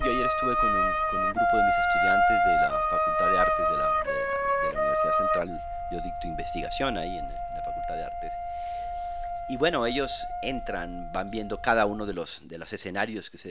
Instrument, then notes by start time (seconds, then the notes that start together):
flute
0.00 D#5
1.35 F5
2.69 D#5
4.05 C#5
4.74 D#5
5.38 F5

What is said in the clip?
Yo ayer estuve con un, con un, grupo de mis estudiantes de la Facultad de Artes de la, de, la Universidad Central. Yo dicto investigación ahí en, la Facultad de Artes. Y bueno, ellos entran, van viendo cada uno de los, de los escenarios que se